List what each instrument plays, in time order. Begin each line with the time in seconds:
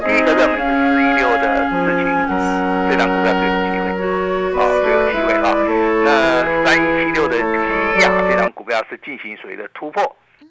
0.00 bassoon C4, clarinet D#4, oboe G#4, flute D#5
0.55 bassoon C#4, clarinet C#4, flute F5
1.70 bassoon F3, flute G#5
2.26 bassoon F#3, oboe A#4, flute F#5
3.97 clarinet F#4, flute C#5
4.52 bassoon B3, oboe B4, flute D5
4.82 bassoon A3
5.11 bassoon G#3, clarinet E4, flute E5
5.41 flute D5
5.66 bassoon A3, oboe A4, flute C#5
6.20 bassoon E3, oboe G#4, flute B4
7.36 bassoon A3, oboe A4, flute C#5
7.67 bassoon G#3
7.93 bassoon F#3, clarinet F#4, flute D5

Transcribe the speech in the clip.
第一个热门是四一六的智勤，这张股票最有机会。好，哦，最有机会哈。那三一七六的基亚这张股票是进行所谓的突破，